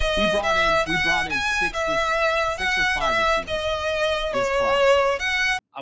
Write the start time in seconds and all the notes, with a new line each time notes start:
0.00 D#5
0.42 E5
0.86 F#5
1.29 G#5
1.73 E5
2.57 F#5
3.00 E5
3.47 D#5
4.33 C#5
5.19 F#5